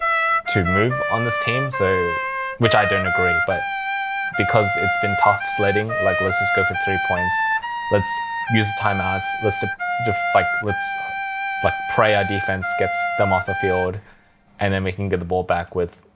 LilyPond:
\new Staff \with { instrumentName = "trumpet" } { \time 4/4 \tempo 4 = 138 e''4 f''8 e''8 d''2 | c''2 dis''4 f''4 | g''2 f''2~ | f''8 g''4 dis''4 f''4 g''8~ |
g''8 a''4 ais''2 g''8~ | g''2~ g''8 f''4.~ | f''8 g''2.~ g''8~ | g''4 f''2 g''4 | }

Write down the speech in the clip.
to move on this team. So, which I don't agree, but because it's been tough sledding, like let's just go for three points. Let's use the timeouts. Let's def- like let's like pray our defense gets them off the field, and then we can get the ball back with